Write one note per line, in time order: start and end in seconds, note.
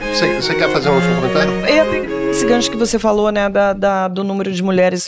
0.00 0.40 G#3
0.00 0.21 D#4
0.00 0.41 C5
0.00 0.41 G#5
0.21 0.38 F4
0.38 0.81 D#3
0.38 0.80 F#4
0.38 0.61 A#4
0.38 0.81 F#5
0.61 0.81 C5
0.81 1.21 F3
0.81 1.23 G#4
0.81 1.64 C#5
0.81 1.22 F5
1.21 1.62 F#3
1.21 1.64 A#4
1.21 2.05 D#5
1.63 2.04 G#3
1.63 1.86 G#4
1.63 2.05 C5
1.86 2.05 F#4
2.05 2.90 C#3
2.05 2.88 E4
2.05 2.87 G#4
2.05 2.90 C#5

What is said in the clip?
Você, você quer fazer um último comentário? Eu ia pegar esse gancho que você falou, né, da, da- do número de mulheres